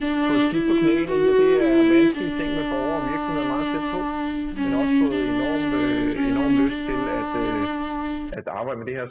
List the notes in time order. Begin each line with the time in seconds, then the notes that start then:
0.00 D4
0.53 E4
1.07 F#4
1.59 E4
2.14 D4
4.56 C#4
5.10 D4
6.15 C#4
6.69 D4